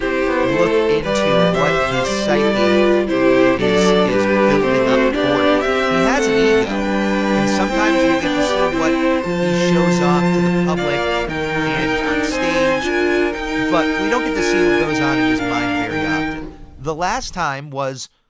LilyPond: <<
  \new Staff \with { instrumentName = "violin" } { \time 4/4 \tempo 4 = 117 c''2 d''4 e''8. f''16 | d''2 c''4 d''4 | b'4 c''4 d''4 e''4 | fis''4 g''2.~ |
g''2 a''2~ | a''4 f''4 g''2 | gis''2 g''2 | gis''4 g''4 f''4 g''4 | }
  \new Staff \with { instrumentName = "violin" } { \time 4/4 g'4 a'4 b'4 c''4~ | c''8 a'8 b'4 g'4 a'4 | g'4. fis'8 g'2 | a'4 b'2 c''4 |
d''4 c''2.~ | c''4 d''4 ais'2 | c''4 ais'2.~ | ais'1 | }
  \new Staff \with { instrumentName = "viola" } { \time 4/4 e'2 g'2~ | g'8 f'16 e'16 f'4 e'4 d'4~ | d'4 c'4 d'4 c'4~ | c'4 d'2 e'4 |
d'8 g'8 e'4 f'2~ | f'2 dis'2~ | dis'4 f'4 dis'2 | f'4 dis'4 d'4 dis'4 | }
  \new Staff \with { instrumentName = "cello" } { \time 4/4 c'8 b8 a4 g8 f8 e8 c8 | g2 c4 fis4 | g4 a4 b4 c'4 | a4 g2 c'4 |
b4 c'4 f2~ | f4 ais4 dis4 dis'8 d'8 | c'4 d'4 dis'2 | d'4 dis'4 ais4 dis4 | }
>>